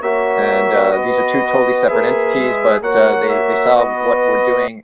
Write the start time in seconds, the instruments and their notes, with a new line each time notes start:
0.00 bassoon A#3, trombone F#4, horn C#5, trumpet E5
0.92 bassoon B3, horn B4, trumpet D#5
1.87 bassoon A#3, trombone G#4, trumpet E5
2.37 bassoon G#3
2.81 bassoon A#3, trombone F#4, horn C#5, trumpet F#5
3.29 trumpet E5
3.73 bassoon B3, horn B4, trumpet D#5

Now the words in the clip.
And uh, these are two totally separate entities, but they, they saw what we're doing